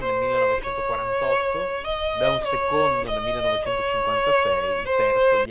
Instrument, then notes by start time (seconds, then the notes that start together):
violin
0.00 C5
0.62 C#5
1.83 D#5
2.44 C#5
3.07 D#5
3.65 C#5
4.85 C5